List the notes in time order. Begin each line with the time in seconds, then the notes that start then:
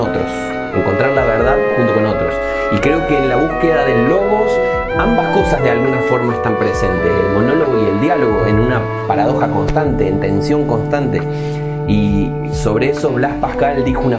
0.00 C4 A4 D#5 F#5
0.72 C#4 G#4 C#5 E5
1.40 G#3 C5 D#5
2.09 C#4 C#5 E5
2.79 A#3 F#4 F#5
3.49 B3 B4 D#5
3.87 A3
4.19 G#3 B3 E5
4.54 F#3
4.88 E3 E4 G5
5.24 D4
5.57 A3 C#4 E5
5.95 A4
6.27 F#4 B4 D5
6.97 G#3 E4
7.69 A3 A4 C#5
8.38 A2
9.08 D3 D4 F#5
12.72 D4
13.44 B3 B4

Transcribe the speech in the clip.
otros, encontrar la verdad junto con otros. Y creo que en la búsqueda del logos Ambas cosas de alguna forma están presentes, el monólogo y el diálogo, en una paradoja constante, en tensión constante. Y sobre eso Blas Pascal dijo una